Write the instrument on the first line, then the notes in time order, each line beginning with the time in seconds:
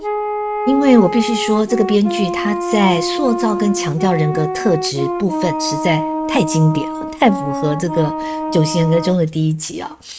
saxophone
0.00 G#4
1.64 F#4
1.99 F4
3.93 F#4
4.92 F4
5.24 D#4
7.18 C#4
7.83 D#4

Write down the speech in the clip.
因为我必须说，这个编剧他在塑造跟强调人格特质部分实在太经典了，太符合这个九型人格中的第一集啊，